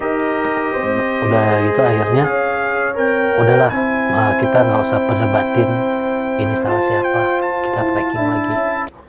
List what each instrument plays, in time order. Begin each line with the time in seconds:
0.00 tuba D#4, trombone G4, horn A#4, trumpet D#5
0.72 tuba C4, horn C5
1.46 tuba G#3, trombone G#4
2.21 tuba C#4, horn C#5, trumpet F5
2.94 tuba C4, trombone A#4, trumpet G5
3.32 tuba A#3
3.69 tuba C4, trombone E4, horn C5, trumpet G#5
4.42 trumpet G5
6.66 tuba F4, trombone F4, trumpet A5
7.03 trumpet G5
7.41 trumpet A5
7.79 tuba E4
8.14 tuba D4, trombone E4, horn E5
8.53 tuba C#4